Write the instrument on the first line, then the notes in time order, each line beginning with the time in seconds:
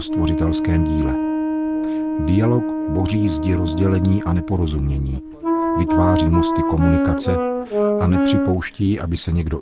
saxophone
0.00 D#4
5.39 E4
5.85 D#4
6.29 E4
6.75 C#4
7.22 B3
7.67 G#3
8.10 C#4